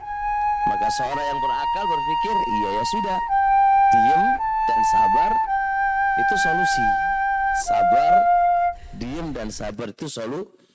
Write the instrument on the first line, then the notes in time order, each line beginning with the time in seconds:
flute
0.00 G#5
1.10 A#5
3.28 G5
4.37 A5
5.46 G5
7.65 F5